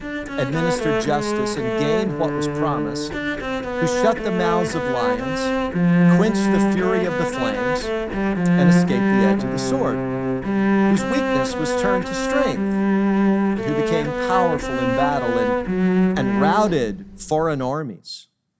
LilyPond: \new Staff \with { instrumentName = "cello" } { \time 4/4 \tempo 4 = 115 d'8 cis'8 b8 a8 gis4 a4 | d2 d'8 c'8 b4 | a4 b4 c'4 f4 | g4 a8 b8 c'8 b8 a8 g8 |
f4 g4 c2 | g4 c'4 b4 c'4 | g2 a4 b4 | c'4 b4 fis4 g4 | }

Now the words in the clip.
administered justice, and gained what was promised, who shut the mouths of lions, quenched the fury of the flames, and escaped the edge of the sword whose weakness was turned to strength, and who became powerful in battle and, and routed foreign armies.